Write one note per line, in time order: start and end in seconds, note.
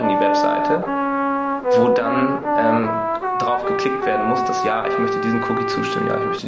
0.00 0.80 D4
0.85 1.62 C#4
1.62 2.01 B3
2.01 2.41 C#4
2.42 2.82 D4
2.83 3.21 E4
3.21 3.61 F#4
3.62 4.01 G4
4.01 4.81 F#4
4.81 6.39 G4